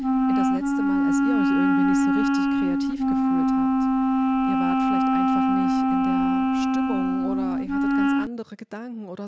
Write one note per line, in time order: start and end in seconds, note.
0.00 0.58 C4
0.58 2.93 C#4
2.96 7.66 C4
7.66 8.25 C#4